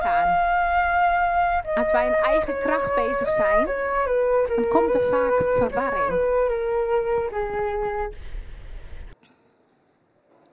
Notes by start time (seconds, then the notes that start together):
0.00 F5
1.64 D#5
2.46 C#5
3.24 D#5
3.66 C#5
4.06 B4
4.49 A#4
4.87 B4
5.71 C#5
6.10 B4
6.49 A#4
7.31 G#4